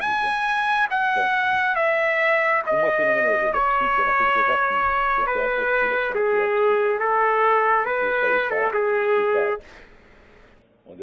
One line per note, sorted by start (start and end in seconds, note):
0.00 0.87 G#5
0.90 1.75 F#5
1.75 2.62 E5
2.66 3.53 D#5
3.53 5.26 C#5
5.26 6.13 B4
6.14 6.99 G#4
6.99 7.85 A4
7.85 8.50 B4
8.50 8.72 A4
8.73 9.60 G#4